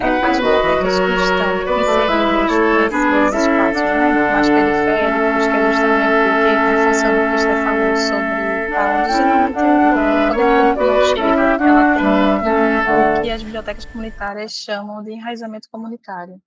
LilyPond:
<<
  \new Staff \with { instrumentName = "flute" } { \time 4/4 \tempo 4 = 145 fis''4 dis''4 cis''2 | d''4 e''4 cis''4 b'8 d''8 | e''4 fis''2. | e''1~ |
e''1~ | e''4 fis''4 g''4 fis''4 | e''4 fis''4 d''4 e''4 | fis''4 e''2 fis''4 | }
  \new Staff \with { instrumentName = "oboe" } { \time 4/4 b'2 ais'2 | b'2 a'4 gis'4 | a'1~ | a'1~ |
a'1~ | a'1 | b'4 cis''4 b'4 a'8 g'8 | fis'4 b'4 a'2 | }
  \new Staff \with { instrumentName = "clarinet" } { \time 4/4 dis'8 e'8 fis'2.~ | fis'4 e'2 d'4 | e'4 d'2. | cis'1~ |
cis'1~ | cis'4 d'4 e'4 d'4~ | d'4 cis'4 fis'4 e'4 | d'2 cis'4 a4 | }
  \new Staff \with { instrumentName = "bassoon" } { \time 4/4 b,8 cis8 dis8 e8 fis2 | b8 a8 gis4 a4 b4 | cis'4 d'4 d2 | a1~ |
a1~ | a4 d'4 cis'4 d'4 | gis4 ais4 b4 cis'4 | d'4 g4 a4 d4 | }
>>